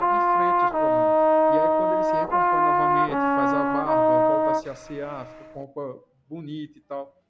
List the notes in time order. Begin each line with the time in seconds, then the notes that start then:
0.00 F4
0.72 D#4
2.31 F4
3.11 C#4
3.85 D#4